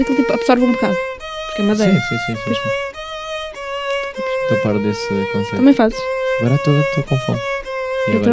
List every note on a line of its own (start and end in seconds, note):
0.00 0.58 A#4
0.59 1.17 C5
1.20 1.79 D#5
1.80 2.34 F5
2.34 2.93 C#5
2.94 3.53 D#5
3.55 4.13 C#5
4.14 4.68 C5
4.68 5.86 A#4
5.91 6.45 C5
6.45 7.04 C#5
7.07 7.33 D#5
7.33 7.63 C#5
7.64 8.23 C5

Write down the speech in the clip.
aquilo tipo absorve um bocado. Porque é madeira. Sim, sim, sim. sim. Estou par desse conceito. Também fazes? Agora estou com fome. E Eu agora,